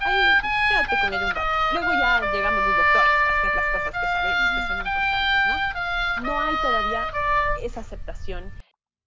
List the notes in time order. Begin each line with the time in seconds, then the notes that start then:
0.00 G5
0.42 G#5
0.88 G5
1.11 F5
1.34 D#5
1.81 F5
2.21 D5
3.93 F5
4.85 G5
5.74 F5
6.23 D#5
7.12 D5